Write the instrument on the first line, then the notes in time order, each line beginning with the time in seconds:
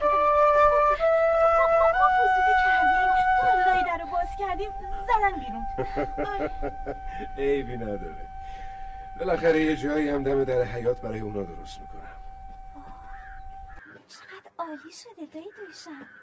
flute
0.00 D5
0.99 E5
1.92 F#5
3.85 G5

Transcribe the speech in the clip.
خب ما, ما, ما فضولی کردیم. تا لای در رو باز کردیم زدن بیرون. عیبی نداره. بالاخره یه جایی هم دم در حیات برای اونا درست می‌کنم. چقدر عالی شده دایی دوشم.